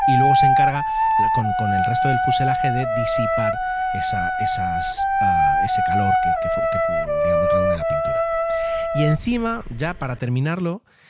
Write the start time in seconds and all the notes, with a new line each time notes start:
0.00 G5
0.73 A5
1.41 F#5
2.82 E5
3.52 F#5
4.96 G5
5.66 F#5
6.35 E5
7.06 D5
7.77 E5